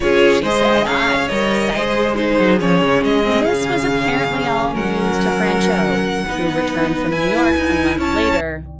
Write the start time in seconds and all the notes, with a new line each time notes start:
0.00 C#4 F4 G#4 C#5
0.42 G#3 G#4 C5 D#5
0.85 C#4 C#5 F5
1.28 G3 A#4 D#5
1.73 G#3 G#4 C5
2.15 D#4 G#4 C5
2.39 F#3
2.59 F3 C#4 C#5
2.81 C#3
3.03 G#3 D#5
3.23 C4
3.44 C#3 C#4 F5
4.73 F#3 A#4 F#5
6.26 B3 D#4 B4
7.11 E4 G#5
7.56 D#4
7.98 C#4 C#5 A5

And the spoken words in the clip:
She said I was exciting. This was apparently all news to Franchot, who returned from New York a month later